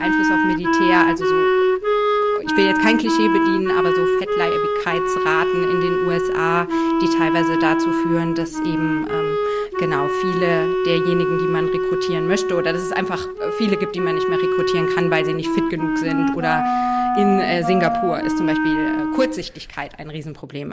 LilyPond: \new Staff \with { instrumentName = "clarinet" } { \time 4/4 \tempo 4 = 99 dis'4 e'4 fis'4 gis'4 | dis'4 e'4 fis'4 gis'4 | fis'2. e'4~ | e'2 dis'4 gis'4 |
fis'1~ | fis'2 gis'4 fis'4~ | fis'4. e'8 dis'8 cis'8 b4~ | b4 ais4 dis'2 | }